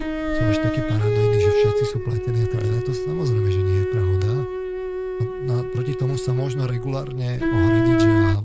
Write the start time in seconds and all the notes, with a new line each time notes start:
0.00 D#4
0.99 G#4
1.94 F#4
7.40 E4